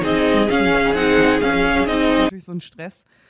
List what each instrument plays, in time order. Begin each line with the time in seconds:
0.00 cello C4, viola D#4, violin G#4 D#5
0.49 viola C#4, cello C#4, violin F5
0.94 cello C4, viola D#4, violin F#5
1.40 viola C#4, cello C#4, violin F5
1.86 cello C4, viola D#4, violin D#5